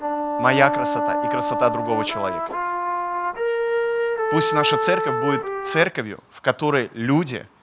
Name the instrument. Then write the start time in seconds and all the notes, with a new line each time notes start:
trombone
0.00 D4
2.08 E4
2.51 F4
3.35 A#4
4.17 A4
5.42 G4